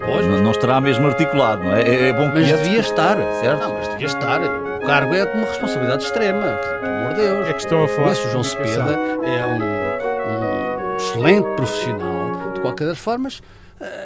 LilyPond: <<
  \new Staff \with { instrumentName = "trumpet" } { \time 4/4 \tempo 4 = 150 dis''2 f''2 | dis''4 f''4 g''4 gis''4~ | gis''2 f''4. fis''8 | gis''4 fis''2 f''4~ |
f''4 fis''4 e''4 dis''4~ | dis''4 e''4 fis''4 gis''4 | e''4 fis''8 e''8 dis''4 cis''4 | dis''8 cis''8 b'4 cis''4 ais'4 | }
  \new Staff \with { instrumentName = "horn" } { \time 4/4 c''2 cis''2 | dis''4 cis''2 c''4~ | c''2 gis'2~ | gis'4 cis''4 dis''4 cis''4~ |
cis''4 dis''4 cis''4 c''4~ | c''4 cis''4 b'2 | cis''2~ cis''8 b'8 ais'4~ | ais'4 gis'2 fis'4 | }
  \new Staff \with { instrumentName = "trombone" } { \time 4/4 gis'1~ | gis'2 ais'4 dis'4~ | dis'2 cis'2 | dis'4 ais'4 gis'2~ |
gis'1~ | gis'2 fis'4 e'8 fis'8 | gis'4 fis'2. | dis'2 cis'2 | }
  \new Staff \with { instrumentName = "tuba" } { \time 4/4 gis2 cis'2 | c'4 cis'4 ais4 gis4~ | gis2 cis4 cis'4 | c'4 ais4 c'4 cis'4~ |
cis'4 c'4 cis'4 gis4~ | gis4 cis'4 dis'4 e'8 dis'8 | cis'8 b8 ais4 b4 fis4 | g4 gis8 fis8 f4 fis4 | }
>>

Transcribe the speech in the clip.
Pois, não, não estará mesmo articulado, não é? É, é bom que Mas devia porque... estar. Certo? Não, mas devia estar. O cargo é de uma responsabilidade extrema. Quer dizer, por amor de Deus. É que estão a falar. Isso, o João Cepeda é um, um excelente profissional. De qualquer das formas. Uh,